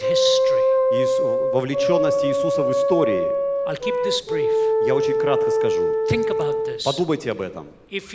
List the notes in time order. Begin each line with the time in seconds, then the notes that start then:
0.00 C5
1.70 C#5
3.80 B4
4.27 A4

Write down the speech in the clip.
history. Вовлеченность Иисуса в истории. I'll keep this brief. Я очень кратко скажу. Think about this. Подумайте об этом. If